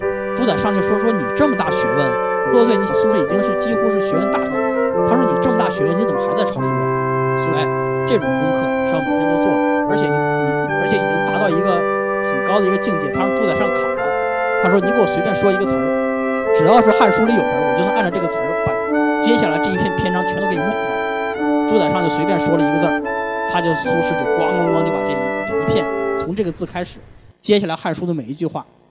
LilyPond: <<
  \new Staff \with { instrumentName = "trumpet" } { \time 4/4 \tempo 4 = 73 d''1~ | d''4 e''4 d''2 | c''2 g''2 | fis''4 g''4 d''2 |
e''4 f''4 g''4 e''4~ | e''8 f''8 g''4 e''4 fis''4 | a''4 g''4 fis''4. g''8 | a''4 g''8 fis''8 e''2 | }
  \new Staff \with { instrumentName = "horn" } { \time 4/4 b'2 c''4 b'8 c''8 | d''4. c''4. b'4 | g'2 c''4 b'4 | a'4 b'2. |
c''2 d''4 c''4~ | c''4 b'4 a'2~ | a'1~ | a'4 b'2 a'8 g'8 | }
  \new Staff \with { instrumentName = "trombone" } { \time 4/4 g'2 a'2 | g'4. a'16 ais'16 a'4 g'8 f'8 | e'2. d'4~ | d'2 g'2~ |
g'4 a'4 g'2 | a'4 d'4 e'4 d'4 | cis'8 d'8 e'4 d'2 | e'4 d'2 cis'4 | }
  \new Staff \with { instrumentName = "tuba" } { \time 4/4 g2 fis4 g8 a8 | b8 g8 c'4 f4 g4 | c2 c'4 d'4 | d4 g2. |
c'8 b8 a4 b4 c'4 | a4 b4 cis'4 d'4 | fis4 cis'4 d'2 | cis'4 b8 a8 g4 a4 | }
>>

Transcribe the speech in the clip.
朱载上就说：“说你这么大学问，五多岁，你想苏轼已经是几乎是学问大成。他说：‘你这么大学问，你怎么还在抄书啊？’所以，哎，这种功课是要每天都做的。”而且你你而且已经达到一个很高的一个境界。他让朱载上考他，他说：“你给我随便说一个词儿，只要是《汉书》里有词儿，我就能按照这个词儿把接下来这一片篇章全都给你默写下来。”朱载上就随便说了一个字儿，他就苏轼就咣咣咣就把这一一片从这个字开始，接下来《汉书》的每一句话